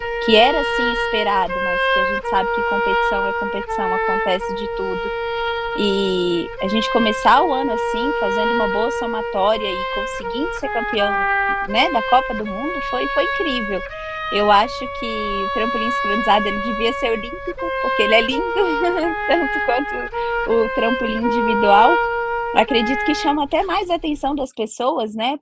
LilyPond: \new Staff \with { instrumentName = "oboe" } { \time 4/4 \tempo 4 = 82 ais'2 c''4 ais'4~ | ais'4 a'4 ais'2~ | ais'4 c''4 ais'2~ | ais'4 c''4 ais'8 gis'8 g'4 |
c''4 cis''2 dis''4 | cis''1 | c''4 ais'4 gis'4. ais'8 | c''4 ais'2 gis'4 | }